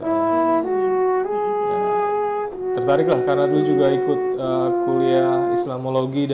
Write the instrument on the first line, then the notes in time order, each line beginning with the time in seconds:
horn
0.01 E4
0.64 F#4
1.24 G#4
2.51 F#4
4.42 F4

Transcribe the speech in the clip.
salah. Hmm, hmm, hmm. ya, tertarik lah karena dulu juga ikut eh, kuliah Islamologi